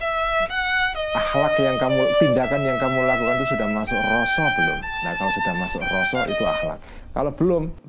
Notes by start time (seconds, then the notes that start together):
0.00 E5
0.49 F#5
0.94 D#5
1.88 D5
2.42 E5
3.86 G5
4.82 A5
5.80 G5
6.15 F5
6.27 D#5